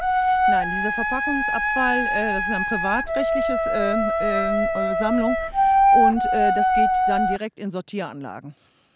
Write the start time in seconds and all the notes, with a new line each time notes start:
0.00 F#5
0.60 G#5
3.06 E5
5.51 G5
6.14 F#5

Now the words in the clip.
Nein, dieser Verpackungsabfall, äh, das ist ein privatrechtliches äh, äh, Sammlung und äh, das geht dann direkt in Sortieranlagen.